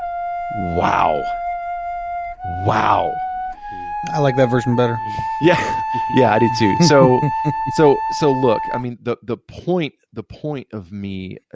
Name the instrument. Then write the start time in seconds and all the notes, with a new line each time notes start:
flute
0.00 F5
2.36 F#5
3.55 G#5
4.71 A5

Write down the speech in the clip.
Wow. Wow. I like that version better. Yeah. Yeah, I do too. So so so look, I mean the the point the point of me